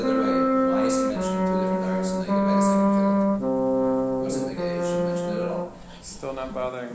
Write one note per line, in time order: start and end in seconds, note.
0.00 1.13 C4
1.14 2.26 F#3
2.26 3.38 G3
3.38 4.51 C3
4.55 5.69 F3